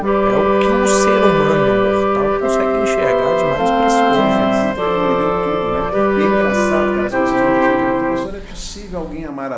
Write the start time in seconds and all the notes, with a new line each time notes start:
0.00 G3 G4 B4 D5
2.39 C4 C5 E5
2.99 B3
3.55 A3 C4 F5
4.14 G3 E5
4.76 F3 A4 D5
5.91 G3 G4 B4
6.51 F4
7.10 C3 E4 G4 C5